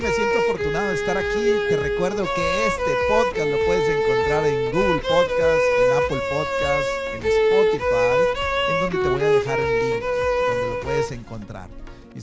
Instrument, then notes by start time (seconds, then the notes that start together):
violin
0.00 A#4
0.57 G#4
2.23 C#5
2.77 B4
3.33 A4
4.72 B4
5.03 C5
5.28 B4
6.09 C#5
7.23 A4
7.79 B4
8.34 C#5
8.92 F#4
9.19 G#4
9.45 A#4
10.00 B4
10.84 A#4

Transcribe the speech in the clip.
me siento afortunado de estar aquí. Te recuerdo que este podcast lo puedes encontrar en Google Podcast, en Apple Podcast, en Spotify, en donde te voy a dejar un link donde lo puedes encontrar. Y